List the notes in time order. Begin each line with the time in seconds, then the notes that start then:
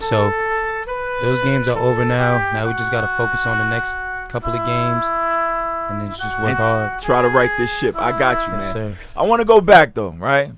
0.00 A4
0.87 B4
1.74 A4
2.17 G4
2.64 F#4
4.42 E4
6.18 F#4
7.02 G#4
7.93 E4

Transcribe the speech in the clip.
So those games are over now. Now we just got to focus on the next couple of games, and then just work And- hard. Try to right this ship. I got you, Yes, man. sir. I want to go back though, right?